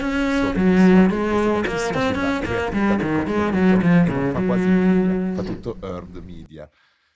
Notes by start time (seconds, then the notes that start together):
0.00 C#4
0.56 F#3
1.09 G#3
1.67 A#3
1.94 C4
2.14 C#4
2.45 A#3
2.72 G3
3.02 D#3
3.27 G#3
3.53 F#3
3.82 F3
4.07 C#3
4.36 F#3